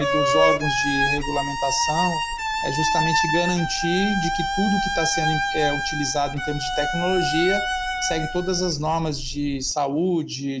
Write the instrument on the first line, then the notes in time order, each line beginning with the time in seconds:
violin
0.00 C#5
0.60 G#5
1.21 A#5
2.38 A5
3.56 G5
6.36 F#5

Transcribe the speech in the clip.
e dos órgãos de regulamentação é justamente garantir de que tudo que está sendo é, utilizado em termos de tecnologia segue todas as normas de saúde,